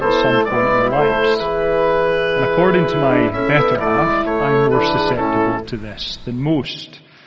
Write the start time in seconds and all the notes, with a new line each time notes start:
0.00 B3 E4 A4 C5
0.24 A3
0.44 G#3 E4 B4 D5
0.91 A3 A4 C5
1.37 E3 G#4 B4
2.86 E4
3.08 D4
3.32 C#4 A4 E5
3.55 B3
3.79 A3 E4 D5
4.04 G#3
4.24 A3 C#5
4.46 A4
4.70 E3 D4 B4
4.95 G#4
5.15 A2 C#4 E4 A4